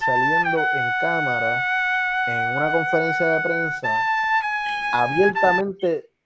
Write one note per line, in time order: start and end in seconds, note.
0.00 0.44 A5
0.44 0.56 G5
0.56 3.83 F#5
3.83 4.42 A5
4.42 5.31 G#5
5.34 5.61 A5